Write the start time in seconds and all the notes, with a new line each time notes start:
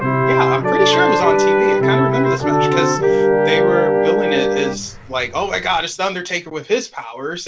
0.00 C3 E4 G4 C5
0.61 F#3 D4 A4 D5
0.92 C5
1.21 G3 G4 B4
1.80 C3 E4 A4
2.12 B4
2.24 C5
2.40 D3 D4 F#4 A4
2.69 C4
2.97 G3 A#3 G4
3.04 D4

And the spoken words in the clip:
yeah, I'm pretty sure it was on TV. I kind of remember this match because they were billing it as like, oh my god, it's the Undertaker with his powers,